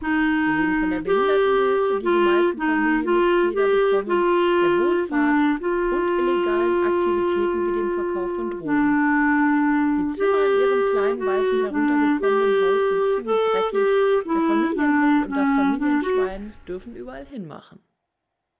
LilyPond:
\new Staff \with { instrumentName = "clarinet" } { \time 4/4 \tempo 4 = 118 dis'2 g'2 | f'4 dis'4 f'4 g'4 | f'2 d'4 f'4~ | f'1~ |
f'4 d'2. | g'2 fis'4 d'4 | g'2 a'4 g'4 | e'4 d'4 cis'4 d'8 fis'8 | }